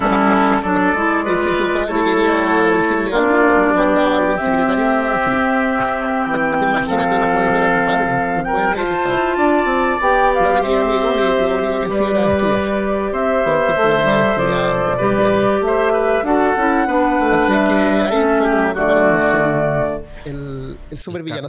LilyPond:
<<
  \new Staff \with { instrumentName = "flute" } { \time 4/4 \tempo 4 = 96 a'4 d''2 cis''4~ | cis''4 d''2 e''4~ | e''2 g''4 f''4~ | f''4. g''8 a''2 |
g''8 f''8 e''2 d''4~ | d''4 e''2 d''4~ | d''4 e''4 fis''2 | e''2 d''2 | }
  \new Staff \with { instrumentName = "oboe" } { \time 4/4 e'4 a'4 b'4 a'4~ | a'4 f'4 g'2~ | g'2. a'4~ | a'4. ais'8 c''4 d''4~ |
d''4 c''2 b'4~ | b'4 c''2. | b'4 c''8 b'8 a'4 b'4~ | b'4 a'8 g'8 fis'2 | }
  \new Staff \with { instrumentName = "clarinet" } { \time 4/4 cis'4 d'8 e'8 f'4 e'4~ | e'4 d'2 c'4~ | c'1~ | c'2 f'2 |
g'1~ | g'2 a'2 | g'2 fis'8 e'8 d'4~ | d'4 cis'4 a2 | }
  \new Staff \with { instrumentName = "bassoon" } { \time 4/4 g4 fis8 gis4. a4~ | a4 ais4 b4 c'4~ | c'2 e4 f4~ | f2 f'8 e'8 d'8 c'8 |
b4 c'2 g4~ | g4 c'8 b8 a8 g8 f4 | g4 a4 d'8 cis'8 b8 a8 | g4 a4 d2 | }
>>